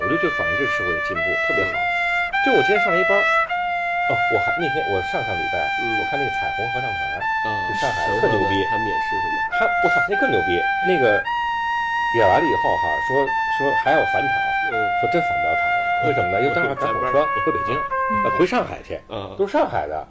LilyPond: \new Staff \with { instrumentName = "trumpet" } { \time 4/4 \tempo 4 = 104 d''2 e''4 f''4 | g''8. f''16 e''4 f''2 | g''1~ | g''8 a''2.~ a''8~ |
a''8 f''4 g''2 ais''8~ | ais''2. a''4 | g''4. f''2~ f''8~ | f''4 cis''2 c''4 | }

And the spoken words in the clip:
我就觉得反正这是社会的进步，特别好。就我今天上一班儿，哦，我还那天我上上礼拜，嗯我看那个彩虹合唱团，啊，就上海特牛逼，他们也是是吗？他我操，那更牛逼！那个演完了以后哈，说说还要返场，嗯说真返不了场了，为什么呢？因为当时还赶火车回北京，呃回上海去， 嗯都是上海的。